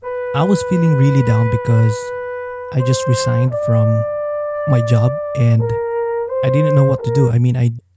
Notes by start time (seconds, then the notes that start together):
0.02 B4
2.78 C5
3.51 D5
5.59 A#4
6.28 C5
6.99 A#4